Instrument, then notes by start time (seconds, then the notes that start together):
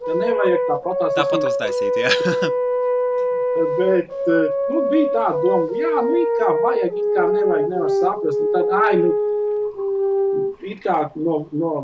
horn
0.00 B4
0.83 C#5
1.61 B4
4.08 C#5
5.30 B4
5.68 A#4
6.89 G#4
7.71 G4
8.12 G#4
9.74 G4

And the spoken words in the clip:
ka nevajag tāpat tās. Tāpat uztaisīt, jā. Bet nu, bija tāda doma, jā, nu, it kā vajag, it kā nevajag, nevar saprast. Un tad, ai, nu, it kā no, no